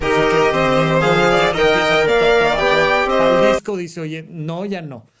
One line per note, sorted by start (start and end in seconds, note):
0.00 0.51 D#4
0.00 1.00 G4
0.00 0.51 A#4
0.00 1.00 D#5
0.51 1.02 C4
0.51 1.28 C5
1.00 1.53 F3
1.00 1.52 G#4
1.00 1.51 F5
1.29 1.53 D5
1.53 2.04 D#3
1.53 2.55 A#4
1.53 2.04 D#5
1.53 2.07 G5
2.05 2.57 A#3
2.05 3.08 D5
2.05 2.57 F5
2.57 3.05 B3
2.57 3.59 G4
2.57 3.08 G5
3.05 3.57 C4
3.05 3.59 C5
3.05 3.59 D#5